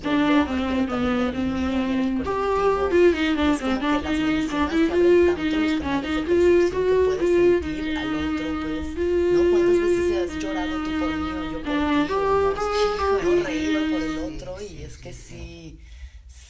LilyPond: \new Staff \with { instrumentName = "viola" } { \time 4/4 \tempo 4 = 134 d'4 c'4 b4 c'4~ | c'4 g'4. f'8 dis'8 d'8 | c'8 d'8 dis'4 d'8 e'8 f'4 | dis'4 cis'8 dis'8 f'4 fis'4 |
f'4 dis'2. | f'2. dis'4~ | dis'2 d'4 g'4 | gis'4 g'8 f'8 dis'2 | }